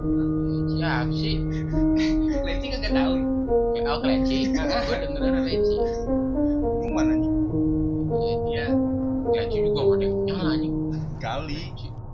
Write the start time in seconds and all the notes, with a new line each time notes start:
0.00 D#3
1.72 D#4
2.30 C#4
2.89 C4
3.47 A#3
4.01 C4
4.61 C#4
5.20 C4
5.50 G#3
5.77 A#3
6.06 C4
6.34 D4
6.62 A#3
6.90 D#4
7.49 D#3
8.10 A#3
8.66 C4
9.25 A#3
9.50 G#3
9.81 G3
10.38 D#3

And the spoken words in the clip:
Eh, siapa sih? Leci kagak tahu oh keleci gue dengeran keleci bingung mana nih? Ya itu ya keleci juga gak ada yang nyala anjing. Kali. Ya